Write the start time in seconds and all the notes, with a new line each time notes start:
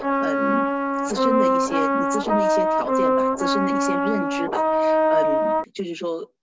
0.00 C#4
1.14 C4
1.69 C#4
2.28 D#4
2.86 C4
3.37 C#4
4.55 D#4